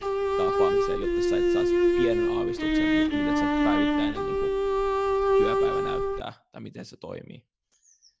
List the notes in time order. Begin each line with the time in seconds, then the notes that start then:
0.01 G4
1.02 F4
2.58 D#4
3.10 D4
4.15 G4